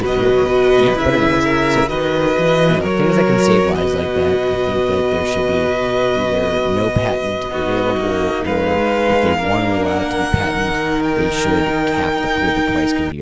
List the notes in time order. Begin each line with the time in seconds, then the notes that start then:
0.00 B2 F#3 B4 D#5
0.46 F#4
0.94 C#3 E4 E5
1.43 A#4
1.88 D#3 F#4 B4 D#5
2.38 E3
2.80 F#3 A#4 C#5
3.75 B2 B4 D#5
7.49 B3 D#4 F#4
7.96 A#3
8.45 G#3 B4 F5
9.37 A#3 D4 A#4
9.85 F#5
10.33 D#3 D#4
11.03 G5
12.17 D#4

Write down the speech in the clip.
you feel good. yeah. But anyways, so you know, things that can save lives like that, I think that there should be either no patent available or if they want to allow it to be patent, they should cap the way the price can be